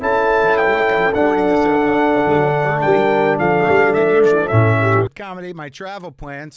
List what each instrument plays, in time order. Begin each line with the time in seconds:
0.00 tuba C#4, trombone E4, horn A4, trumpet A5
0.57 trumpet G5
1.14 tuba D4, trombone D4, trumpet F#5
2.25 tuba D3
2.81 tuba G3, horn A#4, trumpet G5
3.39 tuba F3, horn A4, trumpet F5
3.69 tuba G3
3.93 tuba A3, trumpet E5
4.25 trumpet D5
4.47 tuba A2, trombone C#4, trumpet E5
4.81 horn G4